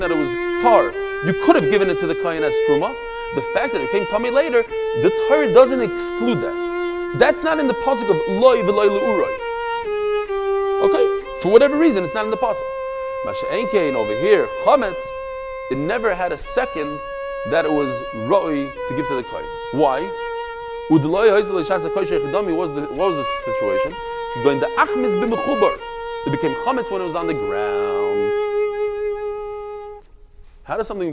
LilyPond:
\new Staff \with { instrumentName = "violin" } { \time 4/4 \tempo 4 = 64 f'4 g'4. a'8 ais'4~ | ais'4 a'4 f'2 | ais'4 c''4 ais'8 gis'8 g'4 | c''1~ |
c''4. cis''2~ cis''8 | b'8 ais'2 gis'4.~ | gis'8 cis''8 c''8 ais'4 gis'8 cis''8 ais'8~ | ais'4 gis'2. | }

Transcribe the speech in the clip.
that it was tar, you could have given it to the kohen as truma. The fact that it became tummy later, the tar doesn't exclude that. That's not in the pasuk of loy v'loy le'uroi. Okay, for whatever reason, it's not in the pasuk. Masha'enkein over here, chametz, it never had a second that it was roi to give to the kohen. Why? Was the, what was the situation? It became chametz when it was on the ground. How does something